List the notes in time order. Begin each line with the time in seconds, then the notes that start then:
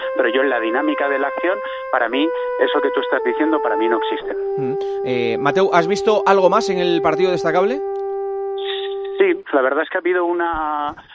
0.00 C5
2.11 B4
3.15 A4
4.22 G4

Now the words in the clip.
pero yo en la dinámica de la acción, para mí, eso que tú estás diciendo, para mí no existe. Mm. Eh, Mateo, ¿has visto algo más en el partido destacable? Sí, la verdad es que ha habido una,